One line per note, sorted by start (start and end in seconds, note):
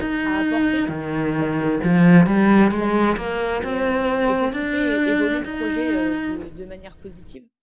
0.00 0.88 D#4
0.88 1.79 D#3
1.83 2.26 F3
2.26 2.71 G3
2.71 3.16 G#3
3.17 3.62 A#3
3.63 4.52 C4
4.52 5.43 D4
5.45 6.36 D#4